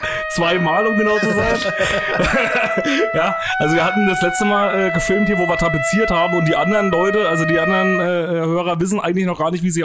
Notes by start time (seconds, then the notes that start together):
0.00 D#5
2.32 E5
3.46 F#5
4.61 E5
6.90 D#5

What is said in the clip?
zweimal um genau zu sein. ja, also wir hatten das letzte Mal äh, gefilmt hier, wo wir tapeziert haben und die anderen Leute, also die anderen äh, Hörer wissen eigentlich noch gar nicht, wie sie